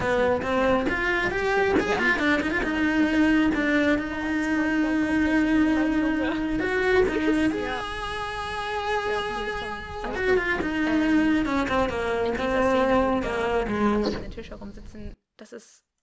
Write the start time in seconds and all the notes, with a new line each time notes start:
0.00 B3
0.42 C4
0.89 F4
1.30 G4
1.79 G#4
1.98 F4
2.18 D4
2.41 D#4
2.51 F4
2.62 D#4
3.54 D4
3.98 D#4
6.59 F#4
7.08 D#4
7.50 G#4
10.15 F#4
10.37 F4
10.61 D#4
11.45 C#4
11.68 C4
11.89 A#3
12.37 C4
13.22 A#3
13.67 G#3